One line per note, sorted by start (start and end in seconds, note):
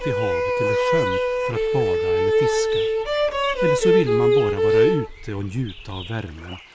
0.00 1.53 B4
1.54 3.05 A4
3.05 3.31 D5
3.31 3.56 C#5
3.56 3.80 B4
3.80 4.05 A4
4.05 4.56 G#4
4.56 5.06 A4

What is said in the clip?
till havet eller sjön för att bada eller fiska. Eller så vill man bara vara ute och njuta av värmen